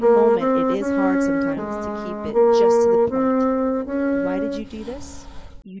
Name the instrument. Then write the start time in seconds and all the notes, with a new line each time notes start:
bassoon
0.00 A#3
0.38 C4
0.79 C#4
1.56 G#3
2.32 A#3
3.09 C4
3.85 C#4